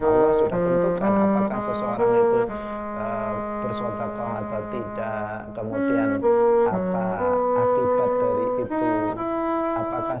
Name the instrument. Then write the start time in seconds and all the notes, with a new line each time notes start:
bassoon
0.00 D#3
0.50 F3
0.99 G3
1.50 G#3
1.97 A#3
2.47 G#3
5.70 C#4
6.21 A#3
6.70 F#3
7.16 B3
8.69 D#4
9.16 E4